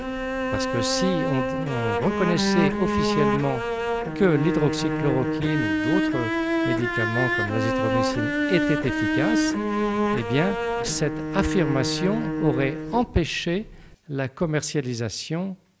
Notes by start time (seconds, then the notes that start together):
0.00 C4
1.67 A#3
2.05 G#3
2.36 G3
2.71 G#3
3.39 A#3
4.05 D#3
5.45 D#4
6.11 E4
6.80 F4
7.48 C4
8.14 D4
8.86 D#4
9.54 G#3
10.17 A#3
10.87 D#3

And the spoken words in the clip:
Parce que si on, reconnaissait officiellement que l'hydroxychloroquine ou d'autres médicaments comme l'azithromycine étaient efficaces, eh bien, cette affirmation aurait empêché la commercialisation